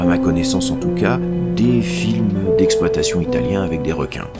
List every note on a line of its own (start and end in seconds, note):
0.00 0.80 C4
0.80 2.42 F3
2.44 3.25 A3
3.25 4.06 B3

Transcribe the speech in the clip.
à ma connaissance en tout cas, des films d'exploitation italiens avec des requins.